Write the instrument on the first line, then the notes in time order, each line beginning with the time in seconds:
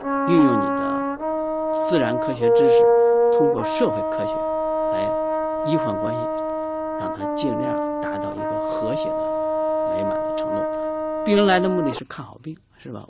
trombone
0.00 C#4
1.18 D#4
2.37 A#3
3.59 D#4
7.18 D4
8.35 D#4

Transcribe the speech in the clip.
运用你的。自然科学知识通过社会科学来医患关系，让他尽量达到一个和谐的美满的程度。病人来的目的是看好病，是吧？